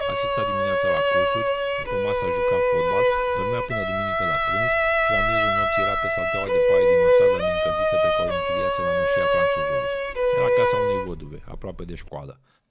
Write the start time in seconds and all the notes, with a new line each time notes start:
0.00 C#5
1.85 B4
3.69 E5
6.47 B4
7.39 D#5
8.30 C#5
10.15 B4